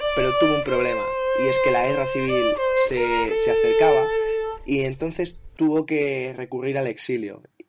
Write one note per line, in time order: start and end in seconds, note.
0.00 0.65 D5
0.67 2.28 C5
2.28 2.57 D5
2.57 2.89 C5
2.95 3.28 A#4
3.28 4.57 A4